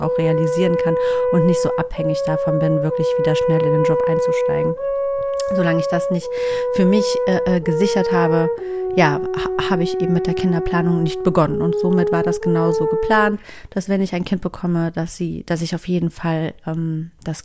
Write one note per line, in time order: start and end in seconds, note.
0.00 1.90 B4
1.94 2.88 C#5
2.88 4.76 B4
4.76 6.19 C#5
6.21 7.62 B4
7.62 8.58 A#4
8.58 11.43 F#4
11.45 12.40 G#4
12.40 13.35 A4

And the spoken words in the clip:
auch realisieren kann und nicht so abhängig davon bin, wirklich wieder schnell in den Job einzusteigen. Solange ich das nicht für mich äh, äh gesichert habe, ja, habe ich eben mit der Kinderplanung nicht begonnen. Und somit war das genauso geplant, dass wenn ich ein Kind bekomme, dass sie, dass ich auf jeden Fall ähm, das